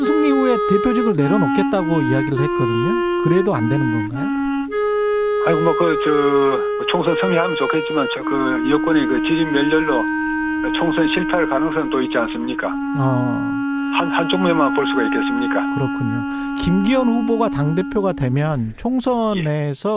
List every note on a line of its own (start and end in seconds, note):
0.00 1.15 G#4
1.15 1.73 C#4
1.73 2.32 D#4
2.33 3.49 F4
3.49 4.08 D#4
4.10 4.68 C#4
4.68 7.03 G#4
7.03 8.19 A#4
8.19 12.60 D#4
12.61 18.50 C#4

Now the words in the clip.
예. 승리 후에 대표직을 내려놓겠다고 이야기를 했거든요. 그래도 안 되는 건가요? 아이고 뭐그 저 총선 승리하면 좋겠지만 저그 여권의 그 지진 멸렬로 총선 실패할 가능성은 또 있지 않습니까? 어. 한, 한쪽 면만 볼 수가 있겠습니까? 그렇군요. 김기현 후보가 당대표가 되면 총선에서